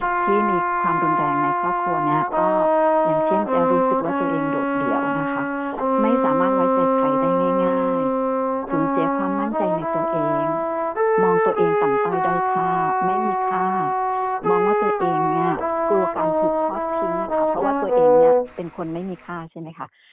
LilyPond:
\new Staff \with { instrumentName = "trombone" } { \time 4/4 \tempo 4 = 104 f'1 | dis'2 c'4 cis'4~ | cis'2 c'2~ | c'2. cis'4~ |
cis'8 dis'8 e'2 a'4 | gis'4 fis'2.~ | fis'4 gis'4 fis'4 e'4 | dis'4 e'4 dis'8 cis'8 b4 | }